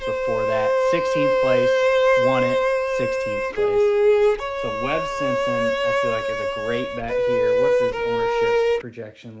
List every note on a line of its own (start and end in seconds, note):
0.00 3.53 C5
3.55 4.38 G#4
4.38 7.03 C#5
7.08 7.92 B4
7.92 8.80 A#4